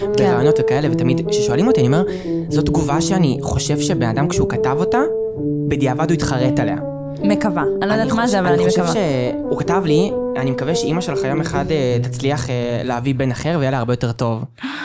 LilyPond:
\new Staff \with { instrumentName = "tuba" } { \time 4/4 \tempo 4 = 146 gis4 a4 e4 gis4 | a8 gis8 fis8 e8 d4 e4 | cis4 d8 e8 f8 g8 a4~ | a4 d2~ d8 d'8~ |
d'8 cis'4 d'4 g4 c'8 | b8 a4 b8 cis'8 d'8 b8 g8 | a8 b4. ais8 b8 g8 e8 | fis4 b,2. | }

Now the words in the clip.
כן. ברעיונות וכאלה, ותמיד כששואלים אותי אני אומר, זו תגובה שאני חושב שבן אדם כשהוא כתב אותה, בדיעבד הוא התחרט עליה. מקווה. אני לא יודעת מה חושב- זה, אבל אני חושב מקווה. שהוא כתב לי, אני מקווה שאימא שלך יום אחד אה, תצליח אה, להביא בן אחר ויהיה לה הרבה יותר טוב.